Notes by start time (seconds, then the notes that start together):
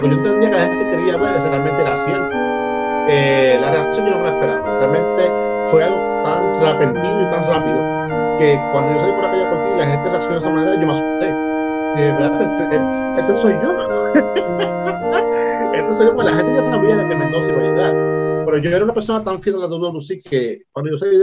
0.00 C4 D#4 G#4 D#5
1.15 C#4 F5
2.30 B3 D4 G5
3.46 A#3 D#4 G4
4.63 G#3 C5 F5
5.78 D4 A#4
6.37 G3
6.93 F3 D#4 G5
7.54 D#3
8.08 A#3 D4 F5
10.40 D#4 G5
12.14 D4
12.67 C5
12.74 C4
13.29 A#3
13.86 G#3 F5
14.44 F3
15.00 A#3 D4 A#4
15.58 G#4
16.18 D#3 D#4 D#5
16.74 F4
17.32 A#3 G4